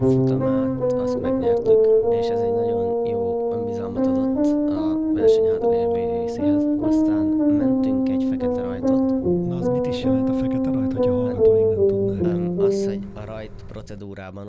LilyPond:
\new Staff \with { instrumentName = "tuba" } { \time 4/4 \tempo 4 = 148 c4 c'4 b4 c'8 ais8 | a4 ais2.~ | ais4.~ ais16 c'4 d'4 dis'16~ | dis'8. a4 ais2 d'16~ |
d'8. dis'4. d'8 c'4~ c'16~ | c'8. b4 c'4 f4 b16~ | b8. c'2~ c'16 b4 | a4 g4 f4 g4 | }